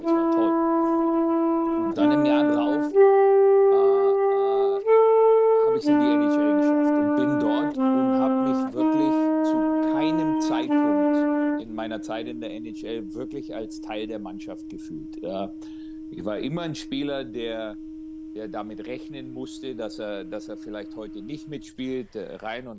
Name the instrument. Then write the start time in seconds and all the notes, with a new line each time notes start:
saxophone
0.00 E4
1.94 D4
2.91 G4
4.83 A4
5.79 D4
7.72 C4
8.73 D#4
10.65 D4
11.61 D#4